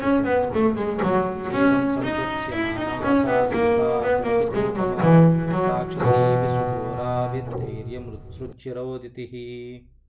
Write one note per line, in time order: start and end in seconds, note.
0.00 0.24 C#4
0.24 0.49 B3
0.54 0.75 A3
0.75 1.00 G#3
1.02 1.51 F#3
1.51 2.01 C#4
2.02 2.52 D#4
2.52 2.76 E4
2.76 3.01 D#4
3.03 3.26 C#4
3.26 3.51 B3
3.53 4.02 A#3
4.02 4.23 B3
4.23 4.48 A#3
4.54 4.75 G#3
4.75 5.00 F#3
5.01 5.51 E3
5.51 6.01 F#3
6.03 7.53 B2